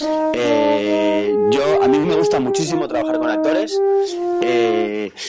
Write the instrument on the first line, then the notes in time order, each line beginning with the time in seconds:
horn
0.01 D#4
0.42 D4
0.83 D#4
1.23 G#4
1.63 G4
2.02 G#4
2.45 G4
2.66 F4
2.88 D#4
3.68 G4
4.07 F4